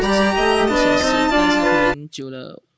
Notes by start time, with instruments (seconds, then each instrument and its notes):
0.00 bassoon G3, cello G4, violin D5 A#5
0.35 bassoon A3, violin D#5
0.66 bassoon B3, cello D4, violin A5
1.00 bassoon C4, cello D#4
1.30 bassoon D4, cello F4, violin D5
1.62 violin B4